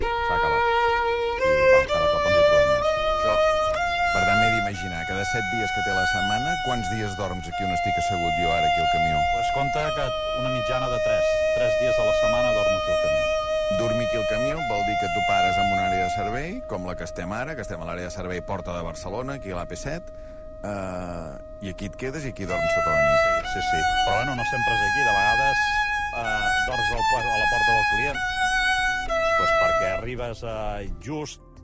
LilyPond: \new Staff \with { instrumentName = "violin" } { \time 4/4 \tempo 4 = 64 ais'4. c''8 d''4 dis''4 | f''4 fis''2. | f''2~ f''8 dis''4.~ | dis''2.~ dis''8 f''8~ |
f''4. dis''2~ dis''8~ | dis''1 | e''4 fis''4 gis''2 | fis''8 gis''16 a''16 gis''4 fis''4 e''4 | }